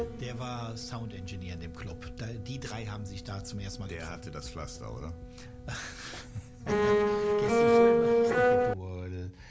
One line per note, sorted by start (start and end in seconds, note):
0.00 6.67 B3
6.69 7.47 G#3
7.47 8.31 A#3
8.32 8.73 B3